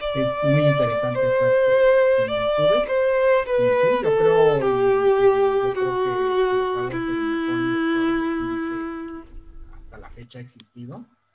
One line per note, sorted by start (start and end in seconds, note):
0.00 1.14 D5
1.14 2.28 C5
2.28 2.85 D5
2.87 3.45 C5
3.46 4.03 B4
4.03 4.60 A4
4.60 5.75 G4
5.75 6.90 F#4
6.91 9.22 E4